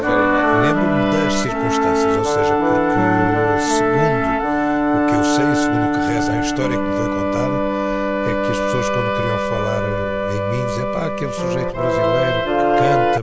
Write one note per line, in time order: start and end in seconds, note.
0.00 0.40 B3
0.00 1.46 D4
0.00 0.74 F#4
0.00 0.73 D5
0.41 0.73 A3
0.73 1.46 G3
0.73 1.47 B4
0.73 2.20 E5
1.47 2.22 A3
1.47 2.22 C#4
1.47 6.59 A4
2.22 2.59 D3
2.22 4.05 D4
2.22 3.68 F#5
2.59 2.95 E3
2.95 3.31 F#3
3.32 3.66 D3
3.66 4.39 A3
3.66 4.39 E5
4.05 4.42 C#4
4.39 6.58 D3
4.39 8.82 D4
4.39 6.58 F#5
6.58 11.34 G3
6.58 11.72 B4
6.58 11.73 D5
8.82 12.43 G4
11.36 11.73 F3
11.72 12.44 E3
11.72 12.82 C5
11.72 12.47 E5
12.43 13.17 D3
12.43 13.16 F4
12.43 13.18 F5
12.83 13.18 B4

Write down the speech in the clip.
Very Nice? Lembro-me das circunstâncias, ou seja, porque segundo o que eu sei, segundo o que reza a história que me foi contada, é que as pessoas quando queriam falar eh, em mim diziam, pá, aquele sujeito brasileiro que canta,